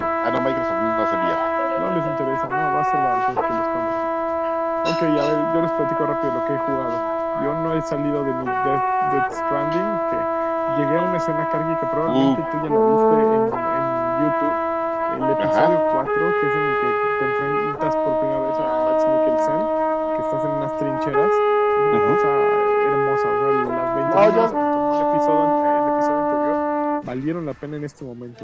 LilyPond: \new Staff \with { instrumentName = "trombone" } { \time 4/4 \tempo 4 = 71 e'2. fis'4 | e'1~ | e'2 fis'4 e'4~ | e'2. a4 |
e'2 dis'4 gis'4~ | gis'4 dis'2.~ | dis'4 gis'2. | e'4 d'2. | }